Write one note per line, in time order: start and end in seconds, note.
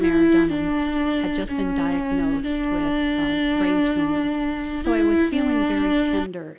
0.00 0.48 E4
0.49 1.46 D4
1.48 2.43 C#4
2.43 4.84 D4
4.84 5.31 E4
5.31 6.26 D4